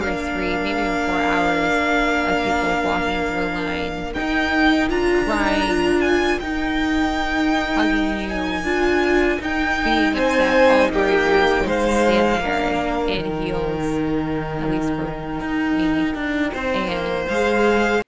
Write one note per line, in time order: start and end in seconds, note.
0.00 4.15 A#3
0.00 4.14 D4
0.00 10.15 A#4
0.00 4.12 F5
4.13 4.89 D#4
4.13 4.90 D#4
4.13 4.88 G5
4.89 6.40 D4
4.89 5.26 F4
4.89 6.01 A#5
5.27 5.64 D#4
5.67 6.42 F4
6.01 6.39 G#5
6.39 8.63 D#4
6.39 8.65 D#4
6.39 8.27 G5
8.28 9.41 G#5
8.63 9.38 D4
8.63 9.39 F4
9.39 12.39 D#4
9.39 10.12 D#4
9.39 10.15 G5
10.12 10.88 C4
10.12 10.92 C5
10.12 10.90 G#5
10.89 11.64 A#3
10.89 11.66 G4
10.89 11.68 G5
11.64 12.39 G#3
11.64 12.41 C5
11.64 13.17 F5
12.39 13.14 A#3
12.39 13.18 D4
12.39 16.53 A#4
13.17 15.40 D#3
13.17 17.30 D#4
13.17 17.28 G5
15.40 16.14 D#4
16.14 16.52 D4
16.53 16.87 C4
16.53 18.02 C5
16.87 17.25 A#3
17.28 18.02 G#3
17.28 18.02 G#4
17.28 18.02 F5